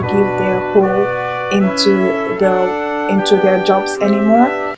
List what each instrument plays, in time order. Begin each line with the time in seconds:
0.00 double bass B2, trombone D4, clarinet F#4, trumpet B4
0.81 double bass B3, trombone F#4, clarinet B4, trumpet D5
1.59 double bass C#4, trombone E4, trumpet E5
2.00 clarinet A4
2.39 trombone D4, double bass D4, trumpet F#5
3.17 double bass B3, clarinet G4, trumpet G5
3.95 double bass C4, trombone C4, trumpet E5
4.36 double bass B3, trombone D4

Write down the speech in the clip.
give their whole into the into their jobs anymore,